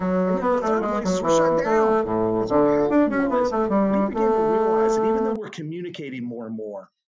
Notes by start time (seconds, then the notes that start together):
0.00 F#3
0.40 B3
0.61 A3
0.80 G#3
1.03 F#3
1.22 E3
1.64 A3
2.04 A2
2.49 D3
2.89 D4
3.09 C#4
3.29 B3
3.50 A3
3.68 G3
4.13 A3